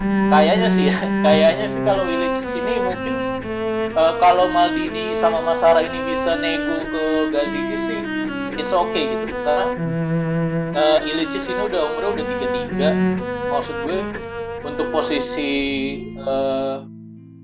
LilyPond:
\new Staff \with { instrumentName = "cello" } { \time 4/4 \tempo 4 = 123 g4 fis4 g4 c4 | c'4 b4 c'4 a4 | ais4 dis'4 a4 b4 | c'4 d'4 dis'4 e'4~ |
e'8 dis'8 cis'8 b8 a4 b4 | e2 e'8 dis'8 cis'8 b8 | ais4 b4 fis4 b4 | ais8 gis8 ais4 b2 | }